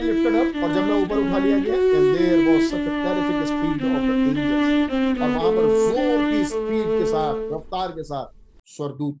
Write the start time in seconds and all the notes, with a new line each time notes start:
0.00 E4
0.53 D4
1.11 C#4
1.66 F#4
2.17 E4
2.70 D4
3.79 C4
4.35 D4
4.88 C4
5.16 B3
5.40 A3
5.96 D4
6.50 A3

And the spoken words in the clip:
lifted up और जब मैं ऊपर उठा लिया गया and there was such terrific speed of the angels और वहाँ पर ज़ोर की स्पीड के साथ रफ्तार के साथ स्वरदूत